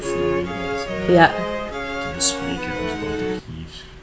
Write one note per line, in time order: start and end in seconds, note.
0.00 0.43 C#3
0.00 0.45 F4
0.00 0.43 G#4
0.00 0.44 C#5
0.43 0.86 C#4
0.43 0.88 G#4
0.43 1.28 C#5
0.43 0.86 F5
0.86 1.26 F#3
0.86 1.27 A#4
0.86 1.71 D#5
1.26 1.68 G#3
1.26 2.13 G#4
1.26 1.70 C5
1.70 2.12 C#4
1.70 2.55 C#5
1.70 2.14 F5
2.14 2.55 A#3
2.14 2.58 C#4
2.14 3.39 F#5
2.55 2.76 B3
2.55 3.39 D#4
2.55 2.97 B4
2.76 2.97 A3
2.97 3.18 G#3
2.97 3.39 A4
3.19 3.39 F#3